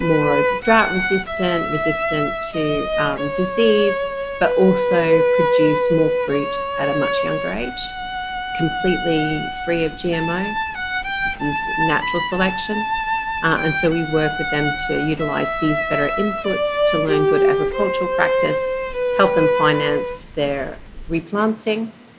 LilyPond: \new Staff \with { instrumentName = "violin" } { \time 4/4 \tempo 4 = 95 b'4 fis''4 e''2 | dis''4 cis''2 b'4~ | b'2 cis''2 | fis''1 |
a''4 fis''8 g''8 a''4 b''8 a''8~ | a''4. g''8 fis''2 | e''2 d''4 g'4 | c''2 b'2 | }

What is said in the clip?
more drought resistant, resistant to um, disease, but also produce more fruit at a much younger age, completely free of GMO. This is natural selection. Uh, and so we work with them to utilize these better inputs to learn good agricultural practice, help them finance their replanting,